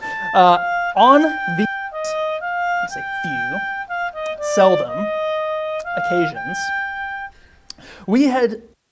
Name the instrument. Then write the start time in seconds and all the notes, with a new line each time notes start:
clarinet
0.00 A5
0.45 F5
0.95 G5
1.91 D#5
2.40 F5
2.89 G5
3.87 F5
4.12 D#5
4.37 D5
4.86 D#5
5.83 F5
6.33 G5